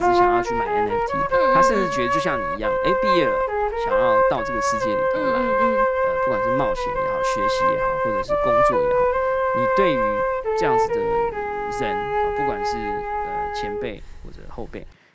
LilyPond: \new Staff \with { instrumentName = "flute" } { \time 4/4 \tempo 4 = 138 f'4 ais'8 gis'8 ais'8 cis''8 c''4 | cis''2 c''2 | gis'8 ais'8 c''4 cis''4 c''4~ | c''2.~ c''8 b'8 |
c''2. d''4 | b'4 c''2. | a'4 ais'4 gis'2~ | gis'1 | }